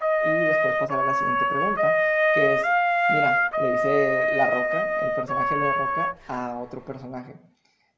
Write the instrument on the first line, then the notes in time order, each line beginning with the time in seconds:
trumpet
0.00 D#5
0.89 C#5
1.76 D#5
2.63 F5
3.52 D#5
5.27 C#5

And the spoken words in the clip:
y después pasar a la siguiente pregunta, que es, mira, le dice La Roca, el personaje de La Roca, a otro personaje